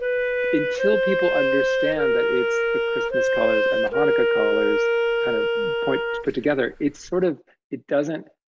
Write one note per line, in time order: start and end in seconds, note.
0.00 0.77 B4
0.77 1.94 C5
1.96 3.10 A#4
3.10 3.88 C5
3.91 6.25 A#4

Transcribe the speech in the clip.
until people understand that it's the Christmas colors and the Hanukkah colors kind of point to put together, it's sort of it doesn't